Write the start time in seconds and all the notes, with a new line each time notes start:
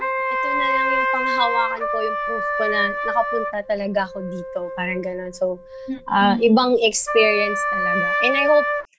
0.00 C5
1.80 D5
3.55 C5
7.06 D5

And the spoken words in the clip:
ito na lang yung panghawakan ko, yung proof ko na nakapunta talaga ako dito. Parang ganun. So, ah, Mm. ibang experience talaga. And I hope